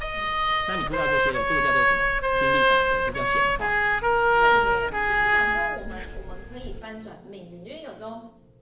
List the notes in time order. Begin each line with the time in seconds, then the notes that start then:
0.00 D#5
0.92 C5
1.33 C#5
2.22 C5
3.14 C#5
3.59 G#4
4.02 A#4
4.92 G#4